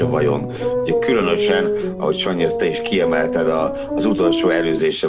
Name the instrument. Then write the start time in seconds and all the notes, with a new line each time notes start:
tuba
0.00 B2
0.60 B3
0.89 A#3
1.20 G#3
1.80 F#3
2.38 A#3
2.99 B3
3.60 C#4
3.88 D4
4.21 E4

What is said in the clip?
a vajon. Ugye különösen, ahogy Sanyi, ezt te is kiemelted, a, az utolsó előzése